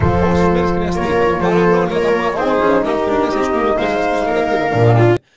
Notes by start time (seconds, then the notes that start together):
0.00 F3 F4 A4 C5
0.95 A#3 A#4 C#5
1.40 F3 A4 C5
1.89 A#3 A#4 C#5
2.36 C4 D#4 G#4 C5
2.60 C#4
2.84 D#4 G4 A#4
3.08 D4
3.30 C4 D#5
3.52 A#3
3.77 G#3 C5 F5
4.25 A#3 A#4
4.70 A#2 D4
4.97 F4